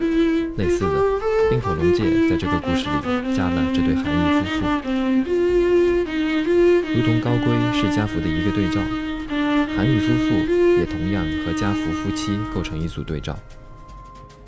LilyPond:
\new Staff \with { instrumentName = "viola" } { \time 4/4 \tempo 4 = 149 e'4. f'8 g'4 a'4 | g'8 f'8 e'4 d'8 c'8 d'8 b8 | c'2 d'4 dis'8 d'8 | c'4 f'2 dis'4 |
f'4 dis'4 d'2 | dis'2. d'4 | dis'2 f'4 dis'4~ | dis'1 | }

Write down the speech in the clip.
类似的，冰口龙介在这个故事里加了这对韩义夫妇。如同高龟是家福的一个对照，韩义夫妇也同样和家福夫妻构成一组对照。